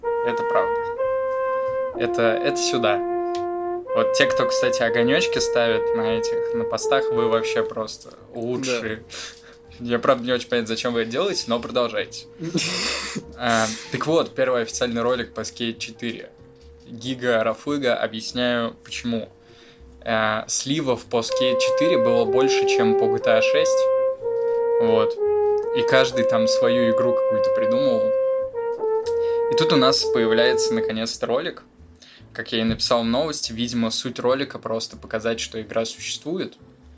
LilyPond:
\new Staff \with { instrumentName = "horn" } { \time 4/4 \tempo 4 = 62 ais'4 c''4 f'2 | c''4 ais'2 a'4 | ais'1~ | ais'1~ |
ais'1~ | ais'2 c''4 g'4 | c''4 ais'4 gis'8 ais'8 c''4~ | c''4. ais'16 a'16 ais'4 a'4 | }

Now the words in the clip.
Это правда. Это, это сюда. Вот те, кто, кстати, огонечки ставят на этих, на постах, вы вообще просто лучшие. Я, правда, не очень понятно, зачем вы это делаете, но продолжайте. А, так вот, первый официальный ролик по Skate 4. Гига Рафыга, объясняю почему. А, сливов по Skate 4 было больше, чем по GTA 6. Вот. И каждый там свою игру какую-то придумывал. И тут у нас появляется наконец-то ролик. Как я и написал в новости, видимо, суть ролика просто показать, что игра существует.